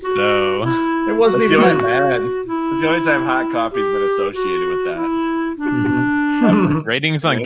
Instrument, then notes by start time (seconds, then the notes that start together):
clarinet
0.01 F#4
0.61 E4
1.22 F#4
2.45 E4
3.71 G4
4.32 F#4
4.94 E4
5.56 D4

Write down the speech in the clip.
So It wasn't even the that bad. That's the only time hot coffee's been associated with that. Mhm. ratings on Yeah.